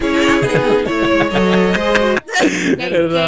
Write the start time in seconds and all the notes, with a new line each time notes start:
0.00 C#4 E4 G#4 C#5
0.43 B3 D#4 G#4
0.85 A3 E4 C#5
1.12 G#3
1.30 F#3 A4 D#5
1.74 G#3 G#4 C5
1.98 F#4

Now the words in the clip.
Nah, hombre, no, no. Que, que